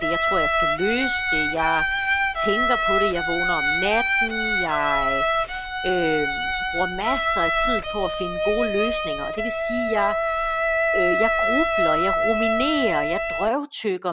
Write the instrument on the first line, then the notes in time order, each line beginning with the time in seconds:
violin
0.00 E5
0.78 F#5
1.57 G5
2.34 E5
3.14 F#5
3.90 G5
4.29 F#5
4.69 E5
5.47 F#5
7.03 E5
7.83 D#5
9.37 E5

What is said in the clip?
det. Jeg tror, jeg skal løse det. Jeg tænker på det. Jeg vågner om natten. Jeg øh, bruger masser af tid på at finde gode løsninger. Og det vil sige, at jeg, øh, jeg grubler, jeg ruminerer, jeg drøvtykker